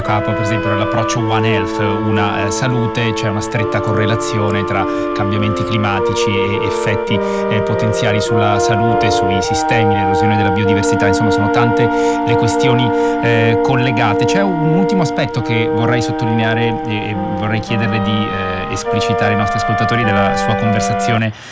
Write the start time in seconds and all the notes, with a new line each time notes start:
0.00 G#3 E4 B4 E5
0.63 D5
1.17 A3 A4 C#5
2.38 A2
3.53 D3 F4 D5
4.72 D4
5.31 C4
5.90 A#3 A#4
6.50 A3
7.06 G3 G4 D#5
7.66 F3
8.24 D#3 F4 F5
8.85 D3
9.42 D#3 D#4 G5
10.59 A#3 D4 F5
15.31 D#3 D#4 G5
17.12 F3
17.64 G3 A#4 D#5
18.29 G#3
18.83 A#3 D5 F5
19.42 G#3
20.00 G3 B4 G5
20.62 F5